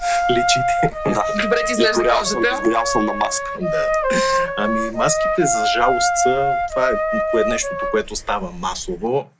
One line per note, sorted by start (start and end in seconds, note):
0.00 0.90 F5
0.91 2.24 D#5
2.24 3.58 C#5
3.61 4.03 D#5
4.03 4.46 C5
4.46 4.90 C#5
4.93 5.38 D#5
5.38 6.70 F5
6.70 7.59 D#5
7.61 8.06 C#5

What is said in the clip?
Личите. Да. Добре ти изглежда изгорял съм, изгорял съм на маска. Да. Ами маските за жалост са, това е кое, нещото, което става масово.